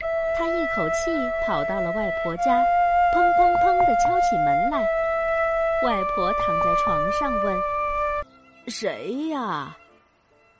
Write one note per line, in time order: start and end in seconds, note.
0.01 2.36 E5
2.36 4.71 F5
4.71 5.88 E5
5.88 8.22 D5